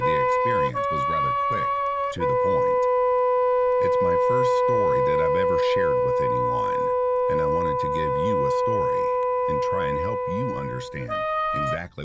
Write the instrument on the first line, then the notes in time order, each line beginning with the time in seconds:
saxophone
0.00 B4
0.72 C#5
2.17 B4
11.08 D#5